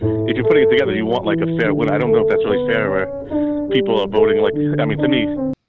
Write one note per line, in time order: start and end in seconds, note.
0.00 0.41 A2
0.43 0.83 A3
0.83 1.23 F#3
1.23 1.63 E3
1.63 2.04 D3
2.05 2.46 A3
2.47 2.84 B3
2.84 3.25 C#4
3.30 3.68 D4
3.68 4.09 G3
4.14 4.52 A3
4.52 4.94 D3
4.98 5.36 D4
5.36 5.53 C4